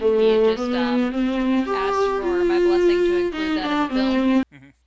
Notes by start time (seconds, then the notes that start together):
0.00 A3
0.56 B3
1.11 C4
1.66 G4
2.21 F4
3.32 D#4
3.62 D4
3.89 C4